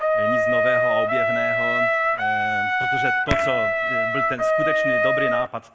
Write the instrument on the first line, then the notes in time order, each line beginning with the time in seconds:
trumpet
0.00 D#5
1.08 E5
2.18 F#5
3.27 E5
4.38 D#5